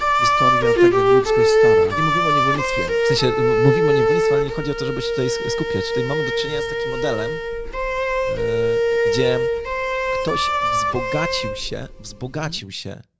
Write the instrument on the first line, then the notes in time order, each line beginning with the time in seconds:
viola
0.00 D5
0.62 A#4
0.76 F4
0.91 G4
1.25 A4
1.90 D5
2.57 C5
2.88 A#4
3.18 A4
4.49 A#4
7.73 C5
8.37 A#4
9.65 C5
10.28 D5
10.94 C5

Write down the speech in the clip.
historia tak jak ludzkość stara. Nie mówimy o niewolnictwie. W sensie mówimy o niewolnictwie, ale nie chodzi o to, żeby się tutaj skupiać. Tutaj mamy do czynienia z takim modelem, e, gdzie ktoś wzbogacił się, wzbogacił się